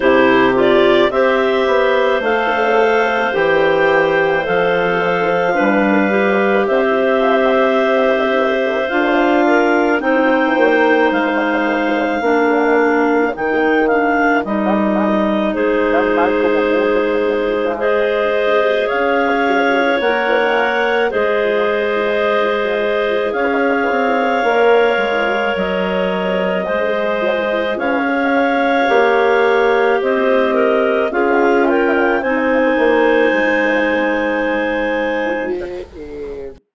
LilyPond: <<
  \new Staff \with { instrumentName = "clarinet" } { \time 4/4 \tempo 4 = 54 c''8 d''8 e''4 f''4 g''4 | f''2 e''2 | f''4 g''4 f''2 | g''8 f''8 dis''4 c''2 |
dis''4 f''4 fis''4 dis''4~ | dis''4 f''2 dis''4~ | dis''4 f''2 dis''4 | f''8 g''8 gis''2. | }
  \new Staff \with { instrumentName = "clarinet" } { \time 4/4 g'4 c''2.~ | c''4 b'4 c''2~ | c''8 ais'8 c''2 ais'4~ | ais'2 gis'2 |
c''4 cis''2 c''4~ | c''4 cis''2. | c''4 cis''2 c''8 ais'8 | gis'8 ais'8 c''2. | }
  \new Staff \with { instrumentName = "clarinet" } { \time 4/4 e'8 f'8 g'4 a'4 g'4 | a'4 d'8 g'2~ g'8 | f'4 dis'2 d'4 | dis'8 d'8 dis'2. |
gis'2 ais'4 gis'4~ | gis'2 ais'2 | gis'2 g'2 | f'4 dis'2. | }
  \new Staff \with { instrumentName = "bassoon" } { \time 4/4 c4 c'8 b8 a4 e4 | f4 g4 c'2 | d'4 c'8 ais8 gis4 ais4 | dis4 g4 gis2~ |
gis4 cis'4 ais4 gis4~ | gis4 cis'8 c'8 ais8 gis8 fis4 | gis4 cis'4 ais4 c'4 | cis'4 c'8 ais8 gis2 | }
>>